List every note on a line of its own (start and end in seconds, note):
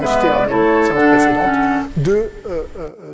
0.00 0.48 G#3
0.00 0.46 B3
0.00 0.47 B4
0.00 0.23 E5
0.26 0.47 D5
0.47 0.91 A3
0.47 0.94 E4
0.47 1.88 A4
0.47 0.94 C#5
0.91 1.84 D3
0.91 1.41 D4
0.91 1.86 F#5
1.41 1.87 C#4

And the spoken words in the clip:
insisté lors des séances précédentes, de, euh, euh,